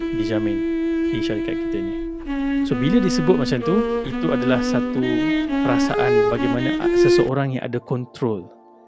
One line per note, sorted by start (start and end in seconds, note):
0.00 2.26 E4
2.26 2.70 C#4
2.70 3.61 B3
3.61 4.06 A#3
4.11 5.02 B3
5.02 5.48 D#4
5.48 5.90 C#4
5.90 6.35 G#4
6.36 6.58 C#4
6.58 6.81 D#4
6.81 7.27 F4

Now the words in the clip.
dijamin di syarikat kita ni. So bila disebut macam tu, itu adalah satu perasaan bagaimana seseorang yang ada control.